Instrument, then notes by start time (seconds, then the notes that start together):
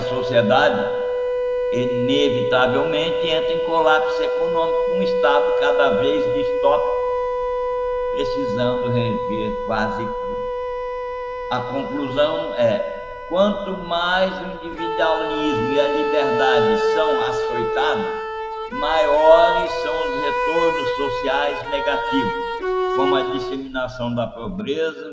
violin
0.00 B4
14.77 A4
18.70 B4
19.17 A#4
19.66 B4
21.64 A#4
22.60 F#4